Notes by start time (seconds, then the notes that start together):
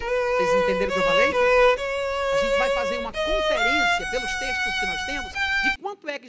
0.00 B4
0.88 C#5
1.32 B4
1.76 C#5
3.14 D#5
3.57 F5
3.99 F#5
5.34 G5